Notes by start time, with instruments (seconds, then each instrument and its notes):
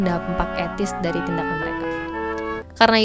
0.00 bassoon F#3, clarinet A3, oboe C#4, flute F#4
0.78 clarinet B3, flute G#4
1.04 clarinet C#4, oboe F#4, flute A4
1.28 oboe A4
1.56 bassoon E3, clarinet E4, flute B4
1.82 oboe G#4
2.10 bassoon A3, oboe A4, flute C#5
2.35 oboe C#5